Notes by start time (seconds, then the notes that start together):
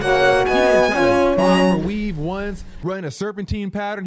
0.00 A#3 F#4 C#5 F#5
0.45 B3 D#5 G#5
0.91 C#4 F4 C#5
1.35 F#3 C#4 A#5